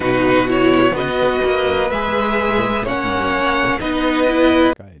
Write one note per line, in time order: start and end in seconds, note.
0.00 0.91 B2
0.00 0.47 D#4
0.00 0.95 F#4
0.00 0.48 B4
0.47 0.91 E4
0.47 0.95 C#5
0.91 1.39 B3
0.91 1.86 F#4
0.91 2.84 B4
0.91 1.90 D#5
1.44 1.90 A#3
1.90 2.83 G#3
1.90 2.86 G#4
1.90 2.85 E5
2.83 3.78 A#3
2.83 3.79 C#4
2.83 3.79 C#5
2.83 3.80 F#5
3.79 4.73 B3
3.79 4.27 D#4
3.79 4.73 B4
3.79 4.73 D#5
4.28 4.73 E4